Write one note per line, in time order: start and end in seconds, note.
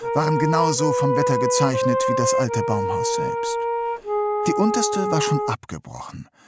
0.00 0.75 A#4
0.75 1.70 B4
1.70 2.45 C5
2.45 3.99 A#4
4.03 5.52 G#4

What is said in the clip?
waren genauso vom Wetter gezeichnet wie das alte Baumhaus selbst. Die unterste war schon abgebrochen,